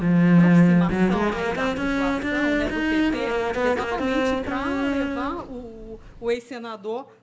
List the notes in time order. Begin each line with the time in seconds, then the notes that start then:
0.00 F3
0.91 F#3
1.12 G#3
1.33 A#3
1.55 C4
1.77 C#4
2.22 D4
2.69 D#4
3.13 A#3
3.54 B3
3.79 A#3
3.98 C4
4.46 C#4